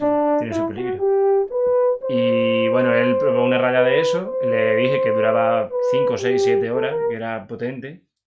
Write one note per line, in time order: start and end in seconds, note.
0.00 0.49 D4
0.50 0.75 E4
0.77 0.98 F#4
0.98 1.48 G4
1.50 2.00 B4
2.01 3.73 C5
3.73 4.23 B4
4.24 5.70 C5
5.70 6.18 B4
6.18 6.67 G4
6.72 6.90 A4
6.90 7.15 A#4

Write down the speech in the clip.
Tiene su peligro. Y bueno, él probó una raya de eso, le dije que duraba 5, 6, 7 horas, que era potente,